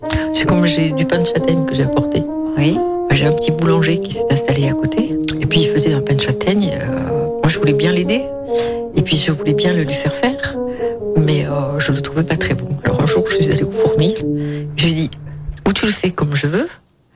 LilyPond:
\new Staff \with { instrumentName = "tuba" } { \time 4/4 \tempo 4 = 131 dis'4 d'4 c'8 ais8 c'4 | d'4 dis'4 f'4 ais4 | g4 ais4 dis'4 dis4 | gis2~ gis8 cis'8 c'8 ais8~ |
ais8 gis4 cis'4 ais4 fis8~ | fis8 gis4 cis'4. b8 ais8 | gis8 fis8 cis'4 cis4 fis4 | b8 a8 g4 a4 d4 | }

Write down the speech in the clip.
C'est comme j'ai du pain de châtaigne que j'ai apporté. Oui. J'ai un petit boulanger qui s'est installé à côté. Et puis il faisait un pain de châtaigne. euh, moi, je voulais bien l'aider. Et puis je voulais bien le lui faire faire. Mais euh, je le trouvais pas très bon. Alors un jour, je suis allée au fournil. Je lui ai dit, ou tu le fais comme je veux,